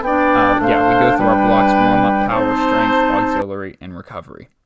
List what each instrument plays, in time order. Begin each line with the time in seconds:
0.00 bassoon B3, clarinet D4, oboe D5, flute G5
0.58 bassoon A3, oboe C5, flute F5
1.16 bassoon G3, oboe B4, flute G5
2.29 bassoon C4, clarinet D#4, oboe C5, flute A5